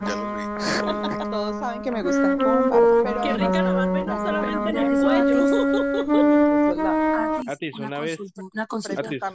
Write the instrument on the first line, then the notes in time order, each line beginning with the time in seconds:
bassoon
0.00 G#3
2.02 C#4
2.37 C4
2.71 A#3
3.03 G#3
3.37 F#3
4.05 G#3
4.71 C#4
6.06 D4
6.76 D#4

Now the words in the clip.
Ya los vi. todos saben que me gustan con barba. Pero Qué rica la barba y no solamente en el cuello. Muy bien, en muchos lados. Atis, Atis, una, una vez- consulta, una consulta.